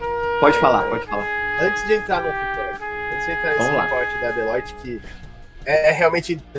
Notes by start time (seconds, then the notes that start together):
0.00 A#4
1.07 G#4
2.10 G4
2.79 G#4